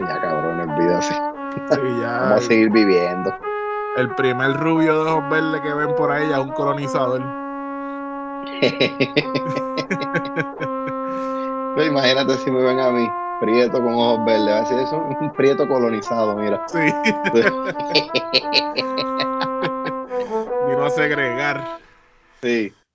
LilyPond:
\new Staff \with { instrumentName = "trombone" } { \time 4/4 \tempo 4 = 88 fis'4 d'4 cis'2 | fis'4 gis'4 fis'8 e'8 dis'8 cis'8~ | cis'8 b8 cis'8 dis'8 c'8 cis'4.~ | cis'4. c'4 cis'4 c'8~ |
c'2~ c'8 f'4. | e'8 d'2 g'4 f'8 | e'8 d'4 c'8 d'8 e'8 d'8 c'8~ | c'4. b16 a16 b4 e'4 | }